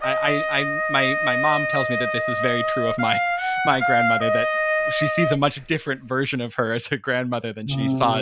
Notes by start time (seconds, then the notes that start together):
0.00 D#5
2.98 F5
3.38 F#5
3.80 F5
4.20 D#5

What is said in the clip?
I, I, I, my my mom tells me that this is very true of my my grandmother. That she sees a much different version of her as a grandmother than she saw mm-hmm.